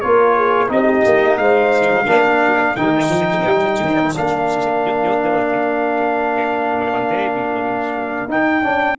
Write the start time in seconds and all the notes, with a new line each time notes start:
0.00 A#3 F4 A#4 C#5
0.36 G#4
0.68 C4 D#4 G4 D#5
1.05 A#3
1.37 G#3 C5 F5
2.06 A#3 D4 A#4
2.75 D#3 D#4 G5
3.09 F3
3.45 G3
3.80 D#3
4.15 A#3 D4 F5
8.27 D#4 G5
8.61 C#4 D4